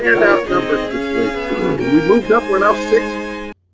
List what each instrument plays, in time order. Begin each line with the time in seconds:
0.00 cello A#3, viola F4, violin A#4 C#5
0.43 viola D#4, violin G#4 D#5
0.49 cello C4
0.89 viola C#4, cello C#4, violin F5
1.33 cello B3
1.78 cello A#3, violin A#4 G5
2.20 cello G#3, viola D#4, violin C5 G#5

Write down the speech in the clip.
Stand How do out numbers stack this up? week. we moved up. We're now six.